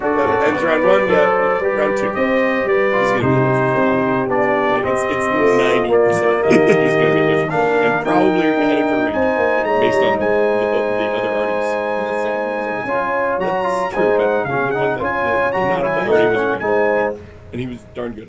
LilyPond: <<
  \new Staff \with { instrumentName = "trumpet" } { \time 4/4 \tempo 4 = 112 d''1 | dis''4 d''4 c''2 | d''4 dis''2 d''4 | dis''2 f''4 g''4~ |
g''4 gis''4 ais''4 gis''4~ | gis''1~ | gis''4 ais''4 gis''8 fis''8 f''8 fis''8 | gis''4 ais''8 gis''8 fis''4 gis''4 | }
  \new Staff \with { instrumentName = "horn" } { \time 4/4 a'4 b'4 c''4 b'4 | c''4 b'4 g'2~ | g'2 f'2 | g'2 ais'2~ |
ais'4 c''4 cis''4 c''4~ | c''1 | cis''2 c''4 gis'4 | cis''2 dis''8 cis''8 c''4 | }
  \new Staff \with { instrumentName = "trombone" } { \time 4/4 fis'4. g'8 a'4 g'4~ | g'4. f'8 dis'2 | d'4 c'2 ais4~ | ais2 d'4 dis'4~ |
dis'1~ | dis'1 | f'4 fis'8 f'8 dis'4 cis'8 dis'8 | f'4 fis'8 e'8 dis'8 cis'8 dis'4 | }
  \new Staff \with { instrumentName = "tuba" } { \time 4/4 d'8 cis'8 b4 fis4 g4 | c'4 g4 c4 c'4 | b4 c'4 a4 ais4 | dis2 ais4 dis'4 |
d'4 c'8 ais8 gis8 g8 gis4~ | gis1 | cis'4 fis4 gis4 cis4 | cis'4 fis4 a4 gis4 | }
>>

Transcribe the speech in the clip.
that That's ends mine. round one. Yeah, you- round two. He's gonna be a lizard folk. Probably gonna be a lizard. Like it's it's ninety percent like he's gonna be a lizard folk, Yeah, and we're- probably headed for ranger, eh, based on the oh, the other arties. Well, the second one was a wizard. That's true, but the the one that the, the canonical artie was a ranger, Yeah. And he was darn good